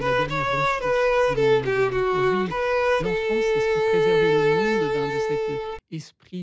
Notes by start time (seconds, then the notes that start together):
0.00 B4
0.29 C#5
0.80 B4
1.35 A4
1.65 G4
1.92 F#4
2.50 B4
3.03 A4